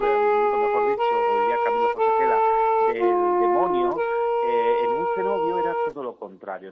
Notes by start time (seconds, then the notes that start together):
0.00 G#4
0.96 A#4
1.95 A4
2.95 F4
3.95 A#4